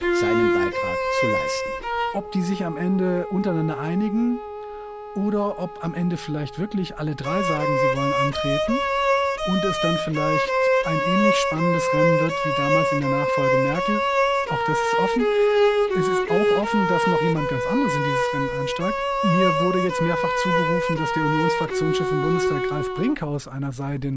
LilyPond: \new Staff \with { instrumentName = "violin" } { \time 4/4 \tempo 4 = 83 f'4 c''4. ais'8 gis'4~ | gis'1~ | gis'2 cis''8 c''8 cis''8 dis''8 | cis''4 dis''4 cis''8 c''8 cis''4 |
c''4 cis''4 c''4 cis''4 | ais'4 gis'4 fis'8 gis'8 ais'4 | b'2 cis''4. b'8~ | b'4 ais'4 fis'2 | }